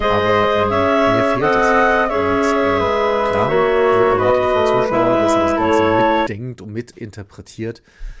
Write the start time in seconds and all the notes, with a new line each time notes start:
0.00 G#3 G#4 C5 D#5
0.69 C#4 C#5 E5
1.38 C4 A4 D#5 F#5
2.07 C#4 G#4 C#5 E5
2.79 G#3 B4
3.47 A#3 F#4 C#5
4.17 B3 B4 D#5
4.53 A3
4.88 G#3 E4 E5
5.57 A3 A4 C#5